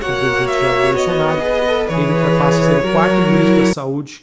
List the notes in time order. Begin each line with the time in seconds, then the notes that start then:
0.00 A#3 F#4 C#5 F#5
0.47 E5
0.93 B3 D#5
1.39 G#4 B4
1.67 A4
1.87 E3 G#4 C#5
2.82 F#3 F#4 A#4
3.30 E4